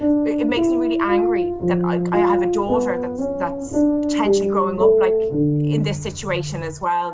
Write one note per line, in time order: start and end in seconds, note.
0.00 0.53 D4
0.56 1.07 E4
1.07 1.60 F4
1.60 2.12 F3
2.12 2.65 F4
2.68 3.18 B3
3.18 3.71 C#4
3.72 4.24 D4
4.24 4.77 G3
4.78 5.31 A3
5.31 5.84 D3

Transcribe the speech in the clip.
it, it makes me really angry that I, I have a daughter that's that's potentially growing up like in this situation as well.